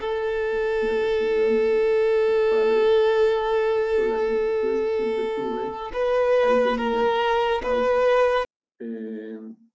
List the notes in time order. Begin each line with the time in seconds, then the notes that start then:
0.00 A4
5.93 B4
6.77 A#4
7.62 B4